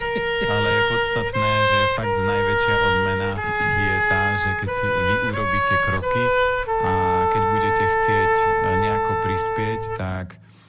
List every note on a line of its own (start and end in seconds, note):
0.00 1.32 A#4
1.32 1.99 C5
2.02 3.35 A#4
3.36 4.66 G#4
4.66 5.32 B4
5.32 5.99 C#5
6.02 6.66 B4
6.66 9.99 A4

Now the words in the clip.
Ale je podstatné, že fakt najväčšia odmena je tá, že keď vy urobíte kroky a keď budete chcieť nejako prispieť, tak